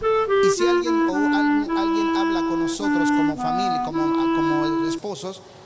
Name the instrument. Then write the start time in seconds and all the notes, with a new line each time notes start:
clarinet
0.01 A4
0.27 G4
0.56 F4
0.83 E4
1.11 D4
1.65 E4
2.79 D4
3.34 B3
3.90 E4